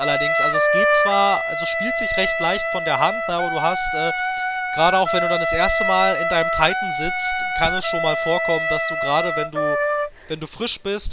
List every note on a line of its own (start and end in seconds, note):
0.00 0.53 E5
0.53 1.09 D5
1.10 3.34 E5
3.37 5.04 F#5
5.04 6.68 E5
6.68 7.80 F#5
7.82 9.50 E5
9.55 10.11 D5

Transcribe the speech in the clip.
allerdings. Also es geht zwar, also spielt sich recht leicht von der Hand, aber du hast, äh, gerade auch wenn du dann das erste Mal in deinem Titan sitzt, kann es schon mal vorkommen, dass du gerade, wenn du, wenn du frisch bist,